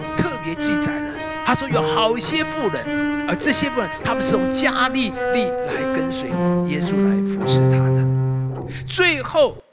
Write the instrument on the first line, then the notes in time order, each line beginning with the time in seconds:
double bass
0.00 D#4
0.56 D4
1.15 D#4
1.70 D#3
2.29 D#4
2.84 D4
3.43 D#4
4.01 C4
5.14 B3
5.73 C4
6.30 F3
6.85 G3
7.43 C3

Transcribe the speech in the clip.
特别记载了，他说有好些富人，而这些富人他们是从加利利来跟随耶稣来服侍他的，最后。